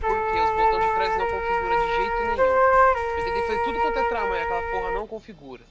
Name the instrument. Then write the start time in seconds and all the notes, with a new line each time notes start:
flute
0.02 A4
1.18 A#4
2.37 C5
2.94 A#4